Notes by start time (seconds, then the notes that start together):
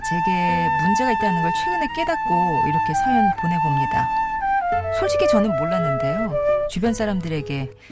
0.00 A5
1.88 A#5
2.10 A5
2.92 G5
3.36 A5
4.41 G5
4.60 F5
4.82 E5
5.03 D5
5.45 E5
6.30 D5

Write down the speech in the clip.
제게 문제가 있다는 걸 최근에 깨닫고 이렇게 사연 보내봅니다. 솔직히 저는 몰랐는데요. 주변 사람들에게